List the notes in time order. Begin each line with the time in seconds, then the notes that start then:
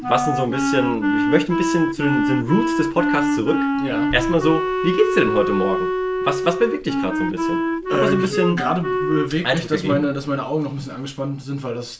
0.00 B3
0.48 C#4
0.97 D4
1.46 E4
1.96 D4
2.45 E4
2.93 D4
3.41 C#4
3.90 D4
4.15 E4
4.37 F#4
6.84 C#4
7.06 D#4
7.33 E4
7.82 F#4
8.29 G#4
8.53 B3
8.79 F#4